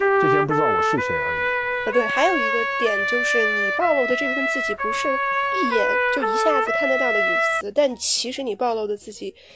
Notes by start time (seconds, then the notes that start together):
0.00 G4
0.49 A4
0.97 B4
1.92 C#5
2.85 D5
3.81 E5
4.78 C#5
5.71 B4
6.21 A4
6.66 E5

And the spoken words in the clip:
这些人不知道我是谁而已。呃，对，还有一个点就是你暴露的这部分自己不是一眼就一下子看得到的隐私，但其实你暴露的自己，